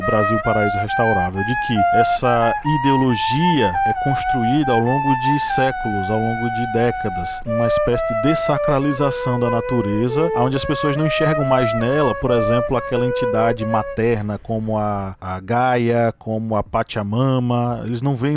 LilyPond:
\new Staff \with { instrumentName = "flute" } { \time 4/4 \tempo 4 = 137 dis''4 f''4 g''4 gis''4 | f''4 g''8 gis''8 ais''4 a''4~ | a''8 g''8 fis''4. g''8 a''4~ | a''8 g''8 fis''2.~ |
fis''4 d''4 e''4. d''8 | cis''8 b'2~ b'8 a'4 | cis''4 dis''4 e''4 cis''4 | d''4 cis''8 b'4. cis''4 | }